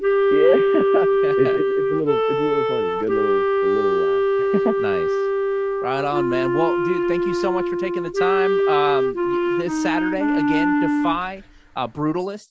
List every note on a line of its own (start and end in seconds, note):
0.00 2.03 G4
2.03 3.05 A4
3.06 6.11 G4
6.11 8.14 F4
8.14 9.13 G4
9.13 9.64 F4
9.64 10.15 D#4
10.16 11.18 D4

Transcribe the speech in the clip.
yeah. it's, it's, it's a little it's a little funny. Good little a little laugh. nice. Right on, man. Well, dude, thank you so much for taking the time. Um, this Saturday again, Defy uh, Brutalist.